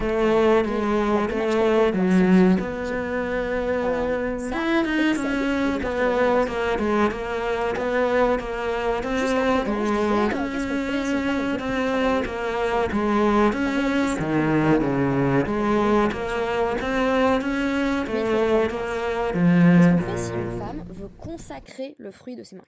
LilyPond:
\new Staff \with { instrumentName = "cello" } { \time 4/4 \tempo 4 = 93 a4 gis4 a4 fis4 | b2. e'8 dis'8 | cis'4 b4 ais8 gis8 ais4 | b4 ais4 c'4 gis4 |
cis'2 c'4 ais4 | gis4 cis'4 dis4 cis4 | gis4 ais4 c'4 cis'4 | a4 ais4 f4 ais,4 | }